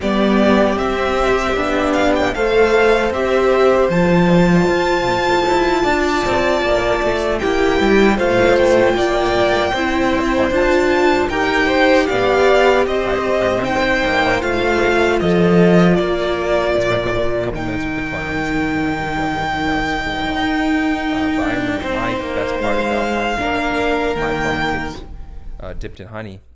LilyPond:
<<
  \new Staff \with { instrumentName = "violin" } { \time 4/4 \tempo 4 = 77 d''4 e''4. f''16 g''16 f''4 | e''4 a''2.~ | a''4. g''4 f''8 g''4~ | g''4. a''4 g''4 f''8~ |
f''8 dis''4 g''4 f''4 dis''8~ | dis''8 d''2 g''4.~ | g''1~ | g''4 f''2 g''4 | }
  \new Staff \with { instrumentName = "violin" } { \time 4/4 g'2. c''4~ | c''2.~ c''8 d''8~ | d''4. g'4 c''4 d''8~ | d''8 c''2 ais'8 c''8 d''8~ |
d''8 c''2. a'8~ | a'8 ais'2.~ ais'8~ | ais'1 | c''2 ais'2 | }
  \new Staff \with { instrumentName = "viola" } { \time 4/4 b4 c'4 d'4 a'4 | g'4 f'2.~ | f'4. e'4 f'4.~ | f'8 e'4 f'4 g'4.~ |
g'4. dis'4 f'4.~ | f'2~ f'8 dis'4.~ | dis'1~ | dis'2 d'4 ais4 | }
  \new Staff \with { instrumentName = "cello" } { \time 4/4 g4 c'4 b4 a4 | c'4 f4 f'4 e'8 d'8 | c'8 ais8 a8 ais8 g8 a4 ais8~ | ais8 c'4 d'4 dis'4 b8~ |
b8 c'4. ais8 a4 f8~ | f8 ais4 ais,4 dis4.~ | dis2 dis'4. d'8 | c'8 ais8 gis4 ais4 dis4 | }
>>